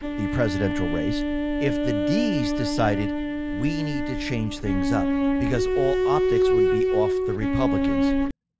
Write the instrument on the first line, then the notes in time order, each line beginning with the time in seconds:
viola
0.01 D4
4.63 C#4
5.54 F#4
7.38 C#4